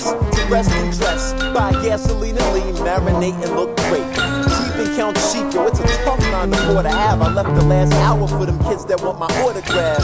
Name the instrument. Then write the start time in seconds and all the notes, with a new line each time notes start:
double bass
0.00 A#3
0.22 G#3
0.45 G3
0.64 F3
1.05 C4
2.99 F3
3.40 A#3
3.84 C4
4.26 C#4
4.70 D4
5.34 C#4
5.53 B3
5.77 A#3
5.96 B3
6.16 A3
6.39 G3
6.62 E3
6.81 A3
7.03 A2
7.46 D3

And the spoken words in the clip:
To rest and dress. Buy gasoline and lean, marinate and look great. Sleep and count sheep, yo, it's a tough nine to four to have. I left the last hour for them kids that want my autograph.